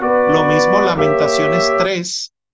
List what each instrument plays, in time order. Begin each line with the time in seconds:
0.00 tuba B3, trombone F#4, horn B4, trumpet D5
0.96 tuba A#3, trombone G4, horn C#5, trumpet E5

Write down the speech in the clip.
Lo mismo Lamentaciones 3,